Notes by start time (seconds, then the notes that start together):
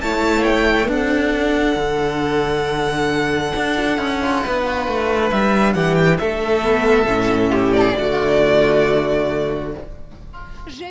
0.00 A3 E4 C#5 A5
0.43 G5
0.87 D4 A4 F#5
1.76 D3
3.55 D4
3.98 C#4
4.43 B3 B4
4.87 A3
5.30 G3 E5
5.74 E3 G4 F#5
5.94 G5
6.18 A3 A4 E5
6.62 B3
7.05 A2 C#4
7.50 G4
7.72 D5
7.96 D3 A3 F#4